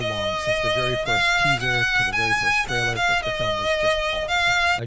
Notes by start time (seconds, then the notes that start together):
0.00 D#5
1.05 F5
1.59 F#5
2.12 G#5
2.68 F#5
2.95 F5
3.22 D#5
4.28 F5